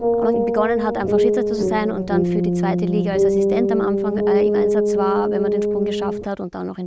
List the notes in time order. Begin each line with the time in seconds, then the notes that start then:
0.00 A#3
1.06 G#3
1.59 F#3
2.09 F3
3.13 G3
4.15 G#3